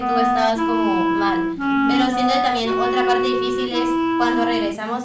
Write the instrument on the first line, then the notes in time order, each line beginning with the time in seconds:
clarinet
0.00 B3
0.55 E4
1.56 C#4
2.08 B3
2.64 F#4
3.70 E4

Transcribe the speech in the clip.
tú estabas como mal. Pero siento que también otra parte difícil es cuando regresamos